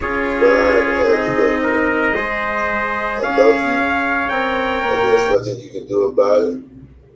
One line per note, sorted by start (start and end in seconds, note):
0.00 1.05 C#4
0.00 1.05 F4
0.00 1.62 G#4
0.00 1.08 C#5
1.05 2.12 C4
1.05 2.12 D#4
1.05 3.22 D#5
1.63 2.15 A#4
2.15 3.21 G#3
2.15 4.30 G#4
2.15 3.22 C5
3.21 4.28 C#4
3.21 5.35 C#5
3.21 4.29 F5
4.29 4.82 C4
4.29 5.35 A#4
4.29 5.35 G5
4.82 5.35 A#3